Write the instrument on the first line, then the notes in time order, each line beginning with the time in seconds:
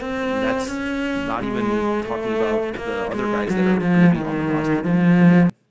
cello
0.00 C4
0.67 C#4
1.39 G#3
2.04 A3
2.76 A#3
3.12 G#3
3.48 F#3
3.81 F3
4.15 D#3
4.84 F3